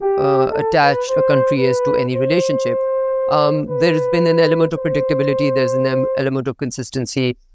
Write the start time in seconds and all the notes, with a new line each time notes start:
0.00 G4
0.50 A4
0.82 B4
1.07 C5
1.56 B4
2.12 C5
3.66 B4
4.74 C5